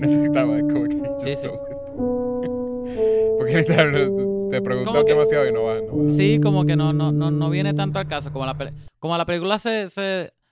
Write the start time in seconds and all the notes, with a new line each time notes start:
0.00 D4
0.98 C#4
1.98 B3
2.95 A3
3.92 G3
4.92 A3
5.92 D3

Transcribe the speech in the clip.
necesitaba. Es como que he just Sí, sí. stole it. Porque literal, te que- demasiado y no vas, no vas Sí, como que no, no, no, no viene tanto al caso. Como la, como la película se, se